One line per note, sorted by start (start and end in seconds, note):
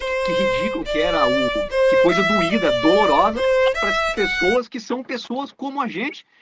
0.00 0.82 C5
0.85 1.68 D5
1.71 2.08 C5
2.08 2.50 E5
2.50 3.33 D5
3.35 3.74 C5
3.74 4.16 E5
4.16 4.57 F#5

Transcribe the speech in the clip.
que ridículo que era o. Que coisa doída, dolorosa para essas pessoas que são pessoas como a gente.